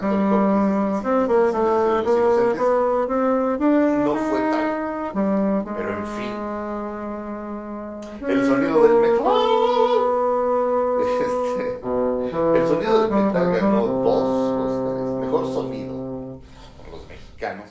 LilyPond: \new Staff \with { instrumentName = "bassoon" } { \time 4/4 \tempo 4 = 117 g2 c'8 ais8 a4 | ais4 b4 c'4 d'4 | dis'2 g4 gis4~ | gis1 |
cis'4 ais4 b2~ | b2. b,4 | e4 a8 g8 f8 g8 c4~ | c1 | }